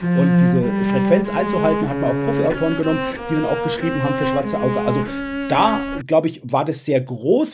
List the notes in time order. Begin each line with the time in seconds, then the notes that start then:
0.01 F3
0.62 G3
1.25 G#3
1.87 C#3
2.54 C#4
2.83 C4
3.15 A#3
3.80 C4
4.43 G#3
5.06 C#4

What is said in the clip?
Und diese Frequenz einzuhalten, hat man auch Profi-Autoren genommen, die dann auch geschrieben haben für Schwarze Auge. Also da, glaube ich, war das sehr groß.